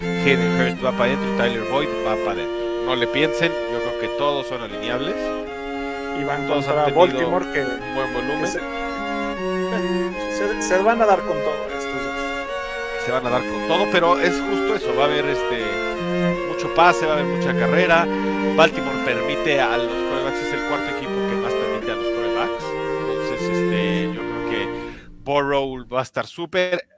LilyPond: <<
  \new Staff \with { instrumentName = "violin" } { \time 4/4 \tempo 4 = 77 f''4 dis''2 d''4~ | d''2 dis''4 f''4~ | f''4. fis''8 gis''4 f''4 | ais''4 gis''4 dis''4 f''4 |
fis''4 gis''4 f''4 dis''4 | f''8 dis''8 cis''4 c''4 ais'4 | f''8 dis''8 d''8 dis''8 f''4 dis''4 | d''4 c''2 ais'4 | }
  \new Staff \with { instrumentName = "violin" } { \time 4/4 a'4 ais'4 c''4 ais'4~ | ais'2 gis'2~ | gis'2. cis''4~ | cis''4 c''8 ais'8 c''4 cis''4~ |
cis''4 c''4 gis'8 g'8 a'8 ais'8 | c''4. ais'4 a'8 ais'4 | c''4 ais'2~ ais'8 c''8 | d''8 ais'4. a'4 f'4 | }
  \new Staff \with { instrumentName = "viola" } { \time 4/4 c'4 g'4 f'2~ | f'2 dis'4 cis'4~ | cis'2 dis'4 cis'4 | fis'8 f'8 dis'4 gis'2 |
ais'4 dis'4 cis'4 fis'4 | f'2~ f'8. dis'16 d'4 | c'8 f'2 g'16 gis'16 g'4 | f'4 g'4 f'8 dis'8 d'4 | }
  \new Staff \with { instrumentName = "cello" } { \time 4/4 f4 g4 a4 ais4~ | ais2 c'4 cis'4 | cis4 cis'4 c'4 ais8 gis8 | fis4 gis2 cis'4 |
ais4 gis4 cis'4 c'8 ais8 | a8 f8 ais4 f4 g4 | a4 ais8 c'8 d'4 g8 a8 | ais4 dis4 f4 ais,4 | }
>>